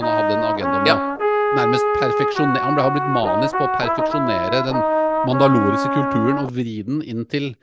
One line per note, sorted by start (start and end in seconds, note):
0.01 0.60 D#4
0.61 1.19 C#4
1.19 2.35 G#4
2.35 3.23 F#4
3.25 3.53 D#4
3.53 3.82 F#4
3.84 3.98 E4
3.98 4.10 D#4
4.10 4.68 E4
4.72 5.30 D#4
5.30 6.47 C#4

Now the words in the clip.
Han hadde en agenda om Ja. å nærmest perfeksjonere Han ble har blitt manisk på å perfeksjonere den mandaloriske kulturen og vri den inn,